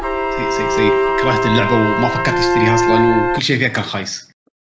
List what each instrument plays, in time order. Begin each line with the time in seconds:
0.00 bassoon E4, viola G4, trumpet C5, flute A#5
2.26 bassoon F4, viola F4, flute A5